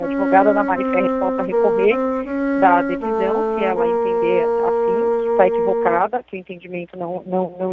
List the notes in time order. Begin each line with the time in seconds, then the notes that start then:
0.00 C#4
0.73 C4
1.50 A#3
1.89 C4
2.24 C#4
3.00 A3
3.74 A#3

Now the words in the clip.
a advogada da Mari Ferreira possa recorrer da decisão, se ela entender assim, que está equivocada, que o entendimento não, não, não